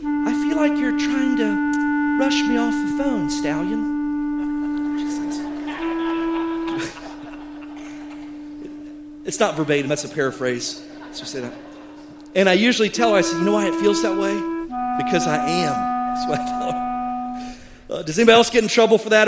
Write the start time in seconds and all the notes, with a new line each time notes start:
0.00 D4
5.77 E4
6.89 D4
12.94 E4
14.67 B3